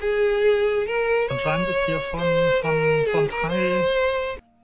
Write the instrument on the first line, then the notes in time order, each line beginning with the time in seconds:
violin
0.00 G#4
0.86 A#4
1.28 C#5
2.18 C5
2.61 A#4
3.06 G#4
3.30 A#4
3.48 C5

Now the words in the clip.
Anscheinend ist hier von, von, von drei,